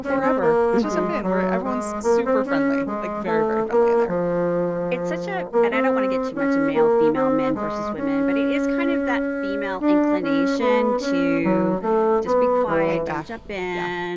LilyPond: \new Staff \with { instrumentName = "bassoon" } { \time 4/4 \tempo 4 = 147 cis'8 c'8 ais4 gis4 fis4 | gis4 ais8 c'8 cis'4 gis4 | a4 ais4 f2~ | f4. ais8 c'4. cis'8~ |
cis'8 ais4 c'4 gis4 cis'8~ | cis'1 | d'4 cis'4 b4 cis'4 | fis4 a4 b4 e4 | }